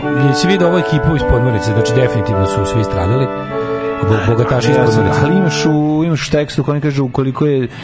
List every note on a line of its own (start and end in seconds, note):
0.00 0.58 D4
0.00 0.57 F#4
0.00 1.15 A4
0.00 2.31 F#5
0.57 1.17 C#4
0.57 1.15 E4
1.15 1.72 B3
1.15 3.48 D4
1.15 3.46 B4
1.72 2.30 A3
2.31 3.47 G3
2.31 4.62 E5
3.47 4.62 A3
3.47 4.63 C#4
3.47 5.79 A4
4.62 5.78 D3
4.62 5.79 A3
4.62 5.78 F#5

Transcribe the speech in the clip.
jesi vidio ovu ekipu iz Podmornice, znači definitivno su svi stradali. Bo, bogataši iz Podmornice. ali imaš u, imaš u tekstu koji kaže ukoliko je